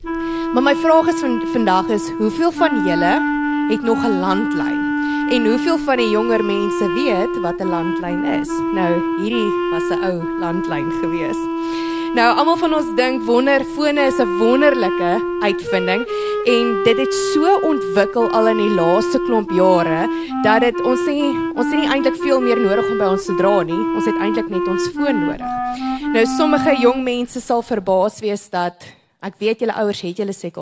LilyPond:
\new Staff \with { instrumentName = "clarinet" } { \time 4/4 \tempo 4 = 71 e'2. d'4~ | d'8 cis'8 d'2 f'4~ | f'4 e'8 d'8 e'4 f'4 | e'1~ |
e'8 f'2 ais'8 gis'8 g'8~ | g'4. f'4. e'4 | c'8 f'8 e'8 d'8 e'16 f'16 g'4 f'8 | e'4 f'8 d'8 b8 c'16 d'16 c'4 | }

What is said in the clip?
Maar my vraag is van vandag is, hoeveel van julle het nog 'n landlyn. En hoeveel van die jonger mense weet wat 'n landlyn is? Nou, hierdie was 'n ou landlyn gewees. Nou, almal van ons dink wonderfone is 'n wonderlike uitvinding en dit het so ontwikkel al in die laaste klomp jare dat dit ons nie ons het nie eintlik veel meer nodig om by ons te dra nie. Ons het eintlik net ons foon nodig. Nou, sommige jong mense sal verbaas wees dat Ek weet julle ouers het julle seker